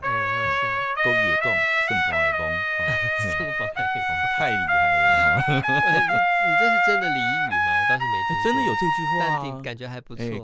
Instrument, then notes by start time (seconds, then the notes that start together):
trumpet
0.02 C#5
0.95 D#5
1.41 E5
1.87 F#5
2.12 E5
2.32 D#5
3.75 F#5
4.67 F5
5.38 F#5
5.62 G#5
6.08 F5
7.01 F#5
7.50 G#5
7.99 A#5